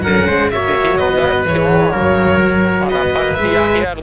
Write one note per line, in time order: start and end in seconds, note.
0.00 0.24 F#3
0.00 0.52 C#4
0.00 0.26 A#4
0.00 0.50 F#5
0.26 0.52 G#3
0.26 0.50 C5
0.50 0.99 A#3
0.50 1.48 F#4
0.50 0.99 C#5
0.50 0.97 E5
0.97 1.45 B3
0.97 1.91 B4
0.97 1.45 D#5
1.45 1.93 E3
1.45 1.94 G#4
1.45 2.88 C#5
1.91 2.90 F#3
1.91 3.37 F#4
1.91 2.87 A#4
2.88 3.14 B3
2.88 3.84 B4
2.88 3.34 D#5
3.14 3.38 A#3
3.34 3.84 G#3
3.34 3.84 G#4
3.34 3.82 E5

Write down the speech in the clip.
des, inondations euh, en la partie arrière